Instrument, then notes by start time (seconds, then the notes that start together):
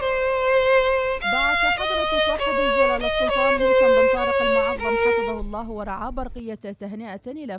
violin
0.00 C5
1.21 F5
1.77 D#5
2.39 C#5
3.00 D#5
3.29 C#5
3.58 C5
4.16 C#5
4.79 A#4